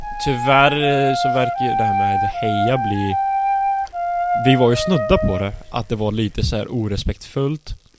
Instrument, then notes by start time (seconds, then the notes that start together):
flute
0.00 G#5
0.79 F5
1.54 G5
2.32 F5
2.73 G5
2.91 G#5
3.10 G5
3.92 F5
4.67 D#5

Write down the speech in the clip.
Tyvärr eh, så verkar ju det här med heja bli Vi var ju snudda på det Att det var lite så här orespektfullt